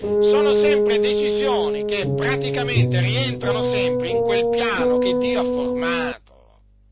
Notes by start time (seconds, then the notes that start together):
0.01 G#3
2.03 C#3
2.74 B2
3.42 B3
4.08 A#3
4.77 B3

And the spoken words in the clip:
sono sempre decisioni che praticamente rientrano sempre in quel piano che Dio ha formato